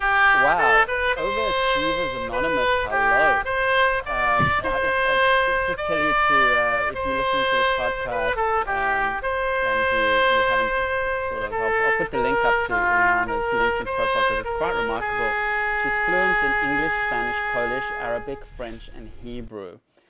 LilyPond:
\new Staff \with { instrumentName = "oboe" } { \time 4/4 \tempo 4 = 104 g'4 a'8 b'8 c''2 | b'4 g'4 c''4 d''4 | c''2 d''2 | c''2 b'8 a'8 g'4 |
c''1 | a'4 ais'4 f'4 ais'4 | c''4 ais'4 gis'2~ | gis'1 | }